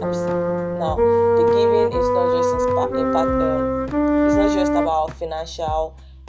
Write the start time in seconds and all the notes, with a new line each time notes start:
0.00 F3
0.95 A#3
1.90 B3
2.90 C4
3.90 D4